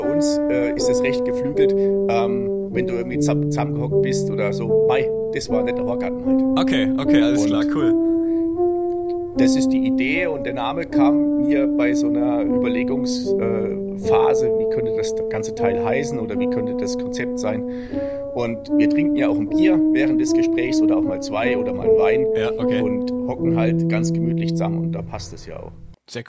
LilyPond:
\new Staff \with { instrumentName = "tuba" } { \time 4/4 \tempo 4 = 77 d'4 b4 g4. fis8 | d4 g4 a4 b4 | c'4 d'4 e'4 f'4 | c'4 cis'4 d'2 |
b4 g4 a2 | ais4 b2 cis'4 | d'4 dis'4 e'8 dis'8 cis'8 b8 | a4 b4 e2 | }